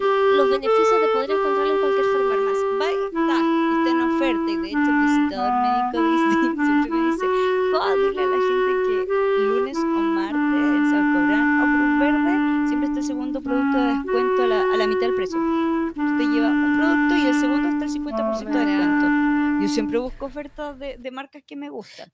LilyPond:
\new Staff \with { instrumentName = "clarinet" } { \time 4/4 \tempo 4 = 96 g'4 a'4 g'2~ | g'4 e'2~ e'8 d'8~ | d'8 b4 e'4 d'8 e'8 fis'8~ | fis'8 g'8 fis'4. g'4 e'8~ |
e'8 d'2.~ d'8~ | d'4. cis'4 fis'4.~ | fis'8 e'4 d'2~ d'8~ | d'4 a8 d'2~ d'8 | }